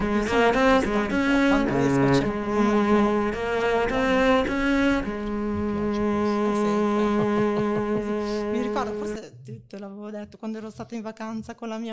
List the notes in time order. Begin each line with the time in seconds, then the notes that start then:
0.00 G#3
0.27 A#3
0.54 C4
0.84 G#3
1.10 C#4
1.69 C#3
2.23 G#3
3.33 A#3
3.89 C4
4.47 C#4
5.03 G#3